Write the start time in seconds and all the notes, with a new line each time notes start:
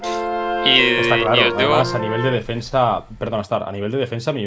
0.00 A3 F4 C5 F5
0.75 A#3 C#5
1.17 A#4
1.57 F3 C5
1.97 A4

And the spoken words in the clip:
Y, Está y claro. os digo- Además, a nivel de defensa, perdón, Star, a nivel de defensa, me hay